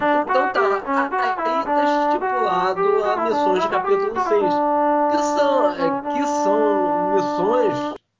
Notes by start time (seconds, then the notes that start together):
0.00 D4
0.28 F#4
0.54 G4
0.85 C#4
1.11 F#4
1.37 E4
1.65 D4
2.20 F#4
2.76 G4
3.04 F#4
3.17 E4
3.31 D4
3.56 E4
3.71 F#4
3.84 G4
4.15 F#4
4.26 E4
4.40 D4
5.76 C#4
6.03 D4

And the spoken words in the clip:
Então tá, aí está estipulado a missões de capítulo 6, que são, é, que são missões